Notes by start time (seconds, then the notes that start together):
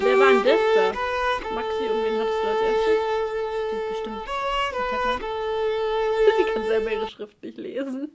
0.00 G4
0.45 A4
0.94 B4
1.43 A4
4.26 C#5
4.72 B4
5.20 A4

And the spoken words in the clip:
Wer war denn das da? Maxi und wen hattest du als erstes? Steht bestimmt. Warte mal. Sie kann selber ihre Schrift nicht lesen.